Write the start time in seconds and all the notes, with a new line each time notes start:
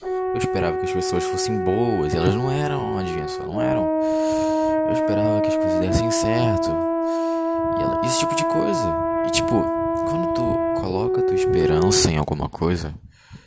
0.02 F#4
3.51 D#4
5.86 E4
10.90 F#4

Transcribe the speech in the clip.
Eu esperava que as pessoas fossem boas, elas não eram, adivinha só, não eram. Eu esperava que as coisas dessem certo. E ela, esse tipo de coisa. E tipo, quando tu coloca tua esperança em alguma coisa